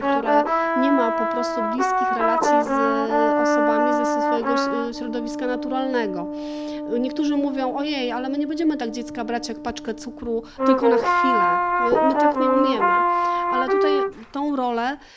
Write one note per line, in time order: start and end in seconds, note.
0.01 0.23 C#4
0.25 0.46 D4
0.46 1.78 E4
1.78 2.19 F#4
2.19 2.42 E4
2.43 2.65 D4
2.66 3.09 C#4
3.09 4.41 D4
4.43 4.87 C#4
4.87 10.58 D4
10.58 10.80 C4
10.80 11.03 A#3
11.03 11.92 F4
11.94 12.14 D#4
12.14 12.34 D4
12.34 12.78 C4
12.80 13.67 F4
13.67 14.11 G4